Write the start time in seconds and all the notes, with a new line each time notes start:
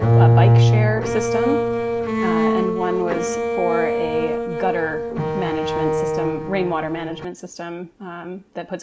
0.00 A#2
1.04 A#3
2.06 A3
3.12 A#3
5.17 D#3